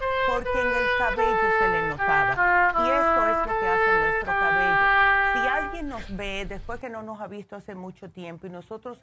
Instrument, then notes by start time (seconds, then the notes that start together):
oboe
0.00 C5
0.44 B4
1.17 A4
1.98 G4
2.36 F4
2.73 E4
3.47 A4
4.26 G4